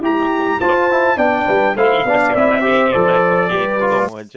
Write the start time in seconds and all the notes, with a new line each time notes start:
0.00 E4 G4 A#5
0.60 F4 C5 A5
0.90 E4
1.16 B3 D4 D5 G5
1.45 G3 B4
1.75 A3 E4 C5 F5
2.04 B3 D4 D5
2.34 C4 E4 E5
2.60 G4 C5
2.91 F3 A4 D5
3.50 G3 G4 B4
3.80 F4